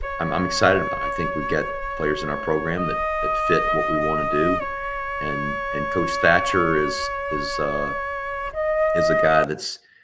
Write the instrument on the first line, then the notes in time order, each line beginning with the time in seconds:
flute
0.02 C#5
2.75 D#5
4.59 C#5
8.53 D#5